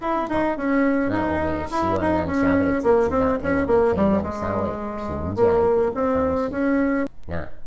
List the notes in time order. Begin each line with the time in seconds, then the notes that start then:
0.01 E4
0.29 D#4
0.57 C#4
1.12 D#4
1.70 E4
2.00 D#4
2.26 C#4
2.83 A#3
3.10 C4
3.42 C#4
3.66 A#3
3.96 G3
4.22 G#3
5.35 A#3
5.94 C4
6.51 C#4